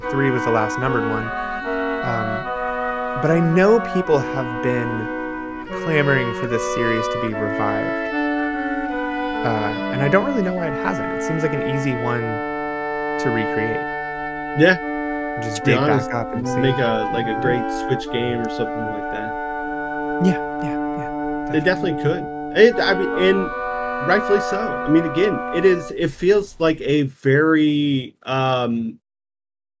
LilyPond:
<<
  \new Staff \with { instrumentName = "flute" } { \time 4/4 \tempo 4 = 74 b'4 cis''4 e''4 dis''4 | cis''4 b'2 cis''4 | d''4 e''4 fis''2 | e''2. fis''4~ |
fis''1~ | fis''16 g''2 fis''4.~ fis''16~ | fis''1~ | fis''8 d''2.~ d''8 | }
  \new Staff \with { instrumentName = "oboe" } { \time 4/4 fis'1~ | fis'2. ais'4 | b'4 a'2 b'4~ | b'4 a'2.~ |
a'1~ | a'16 b'4 a'2~ a'8.~ | a'1 | fis'1 | }
  \new Staff \with { instrumentName = "clarinet" } { \time 4/4 dis'4 cis'8 b8 cis'8 ais8 b4~ | b8 ais8 dis'2 fis'4~ | fis'4 e'4 d'2~ | d'4 cis'2 d'4~ |
d'1~ | d'4~ d'16 e'4 d'4.~ d'16~ | d'1 | cis'4 b2. | }
  \new Staff \with { instrumentName = "bassoon" } { \time 4/4 b4 ais8 gis8 ais8 fis8 b4 | fis4 b,2 fis4 | b4 cis'4 d'8 cis'8 b8 a8 | g4 a2 d4~ |
d2~ d16 d'4 c'8.~ | c'16 b4 cis'4 d'4.~ d'16~ | d'16 d2.~ d8. | ais4 b2. | }
>>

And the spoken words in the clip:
Three was the last numbered one. Um, but I know people have been clamoring for this series to be revived. Uh, and I don't really know why it hasn't. It seems like an easy one to recreate. yeah, Just dig honest, back up and see. make a like a you can do. great Switch game or something like that. Yeah, yeah, yeah. They definitely could. It, I mean, and rightfully so. I mean, again, it is. It feels like a very um